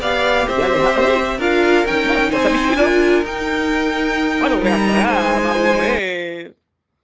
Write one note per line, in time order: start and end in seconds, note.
0.00 0.46 B3
0.00 1.40 G4
0.00 0.46 D5
0.00 0.47 F5
0.47 1.38 C4
0.47 1.37 C5
0.47 1.40 E5
1.37 1.84 D4
1.37 1.86 F4
1.37 2.30 A#4
1.37 1.86 F5
1.85 2.31 C#4
1.85 2.77 D#4
1.85 2.31 G5
2.30 2.77 C4
2.30 2.76 C5
2.30 3.23 G#5
2.77 3.22 D4
2.77 3.24 F4
2.77 5.07 A#4
3.22 4.61 D#4
3.22 5.99 D#4
3.22 4.63 G5
4.61 5.05 G3
4.61 5.07 A#5
5.05 5.98 G#3
5.05 5.99 C5
5.05 5.99 G#5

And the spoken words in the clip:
ויודע להעריך את מה שהוא עשה בשבילו. אבל אורח רע, מה הוא אומר?